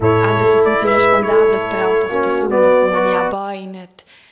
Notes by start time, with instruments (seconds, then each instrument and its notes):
0.00 tuba A2, trombone E4, horn A4, trumpet C#5
0.41 tuba A3
0.64 trumpet D5
0.82 tuba G#3, horn B4, trumpet E5
1.22 horn A4, trumpet C#5
1.29 tuba A3
2.09 tuba A#3, trombone C#4, horn F#4
2.50 trombone B3, tuba B3, trumpet D5
2.92 trombone F#4, horn B4